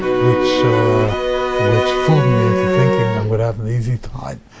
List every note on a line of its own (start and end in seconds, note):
0.00 1.07 B2
0.00 1.06 D#4
0.00 1.07 F#4
0.00 1.07 B4
1.06 2.13 B3
1.06 3.21 F#4
1.06 2.69 B4
1.06 2.15 D#5
2.13 3.21 F#3
2.13 3.22 C#5
2.72 3.25 A#4